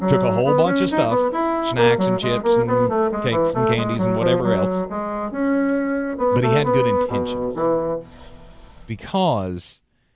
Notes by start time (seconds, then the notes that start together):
0.00 F#3
0.44 B3
0.64 C#4
0.91 D#4
1.08 B3
1.32 E4
1.76 A#3
1.97 F#3
2.21 G#3
2.43 A#3
2.67 B3
2.88 A3
3.11 G#3
3.30 E3
3.54 A3
3.76 G#3
3.97 F#3
4.20 F3
4.43 F#3
4.89 G#3
5.31 C#4
6.17 B3
6.42 A3
6.63 B3
7.08 B2
7.55 E3